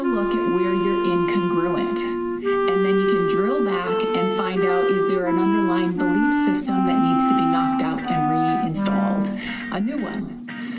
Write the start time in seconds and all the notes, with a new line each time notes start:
0.00 F4
2.42 G4
3.82 A4
4.53 G4
5.22 E4
5.94 D4
6.62 C4
8.00 B3
8.71 G3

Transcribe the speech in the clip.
look at where you're incongruent. And then you can drill back and find out is there an underlying belief system that needs to be knocked out and reinstalled? A new one.